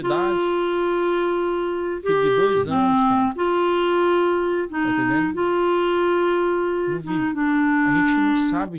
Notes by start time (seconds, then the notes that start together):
0.02 F4
2.02 G4
2.66 C4
3.35 F4
4.68 D#4
5.33 F4
7.03 D#4
7.33 D4